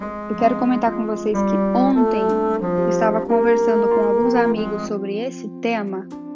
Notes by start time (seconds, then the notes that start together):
0.00 G#3
1.33 G3
1.94 A3
2.60 F3
3.28 A#3
4.55 G#3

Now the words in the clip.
eu quero comentar com vocês que ontem eu estava conversando com alguns amigos sobre esse tema